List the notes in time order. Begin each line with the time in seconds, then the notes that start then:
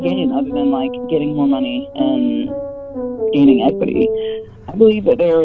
0.00 C4
0.49 B3
1.47 C#4
1.96 D4
2.47 C#4
2.94 B3
3.18 A3
3.44 G3
3.94 A3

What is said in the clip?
gain other than like getting more money and gaining equity? I believe that there